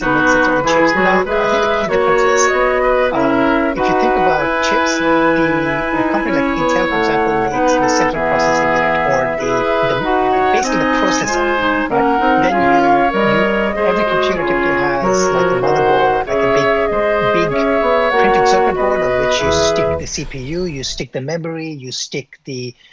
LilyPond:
<<
  \new Staff \with { instrumentName = "flute" } { \time 4/4 \tempo 4 = 96 b'2 e''4 cis''4 | dis''4 e''4 fis''4 gis''4~ | gis''2. fis''4~ | fis''4 e''2. |
fis''4 gis''2 fis''4 | f''4 dis''2 cis''4~ | cis''4 fis''4 e''4 dis''4 | e''4 fis''4 dis''4 e''4 | }
  \new Staff \with { instrumentName = "oboe" } { \time 4/4 fis'4 gis'4 b'4 cis''4~ | cis''8 b'8 ais'4 b'2~ | b'2 cis''2 | b'8 a'8 gis'2 b'4~ |
b'8 cis''8 dis''4 c''4 ais'4 | gis'8 cis''4. c''4 gis'4 | ais'4 c''4 cis''4 c''4 | cis''2 b'2 | }
  \new Staff \with { instrumentName = "clarinet" } { \time 4/4 dis'4 e'8 fis'8 gis'4 fis'4~ | fis'4 e'4 fis'4 e'4~ | e'1 | dis'4 b2 gis'4 |
fis'4 dis'4 f'8 dis'8 cis'8 dis'8 | f'4 ais'4 gis'8 fis'8 f'4 | fis'2 gis'2~ | gis'4 fis'2 gis'4 | }
  \new Staff \with { instrumentName = "bassoon" } { \time 4/4 b4 e8 fis8 gis4 ais4 | b4 cis'4 dis'4 e'4 | e4 e'8 dis'8 cis'8 b8 a4 | b4 e2 e'4 |
dis'4 c'4 gis4 ais8 c'8 | cis'4 g4 gis4 cis4 | fis8 f8 dis4 cis4 gis4 | cis'8 b8 ais4 b4 e4 | }
>>